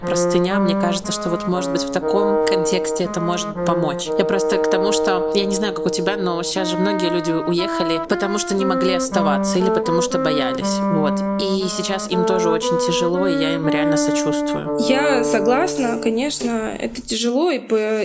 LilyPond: \new Staff \with { instrumentName = "bassoon" } { \time 4/4 \tempo 4 = 119 f4 g4 gis4 cis4 | dis2 gis4 f4 | dis1~ | dis4 dis'2 e'4 |
f'4 c'4 g4 a8 b8 | c'4 g2 gis4 | a4 b4 cis'4 d'4~ | d'4 d2. | }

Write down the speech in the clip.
простыня. Мне кажется, что вот, может быть, в таком контексте это может помочь. Я просто к тому, что я не знаю, как у тебя, но сейчас же многие люди уехали, потому что не могли оставаться или потому что боялись. Вот. И сейчас им тоже очень тяжело, и я им реально сочувствую. Я согласна, конечно, это тяжело, и